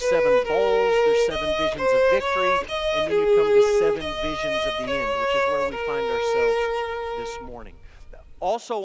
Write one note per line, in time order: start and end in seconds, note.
0.00 0.44 B4
0.44 1.30 A#4
1.30 1.74 D#5
1.78 2.19 C5
2.19 2.64 C#5
2.68 3.09 D#5
3.09 3.97 G#4
4.00 4.86 D#5
4.86 5.71 C#5
5.71 7.47 A#4